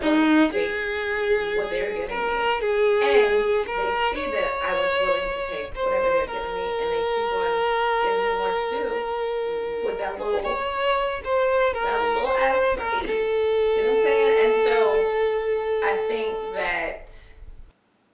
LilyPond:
\new Staff \with { instrumentName = "violin" } { \time 4/4 \tempo 4 = 115 dis'4 gis'2. | ais'4 gis'2 ais'4 | cis''2. c''4 | ais'1~ |
ais'2.~ ais'8 gis'8 | cis''4. c''4 ais'4 c''8~ | c''8 ais'8 a'2.~ | a'1 | }